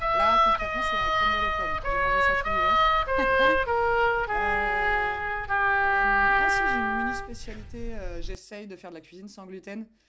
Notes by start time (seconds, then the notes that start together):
0.00 E5
0.58 D#5
1.83 C#5
2.44 D#5
3.07 C5
3.66 A#4
4.27 G#4
5.48 G4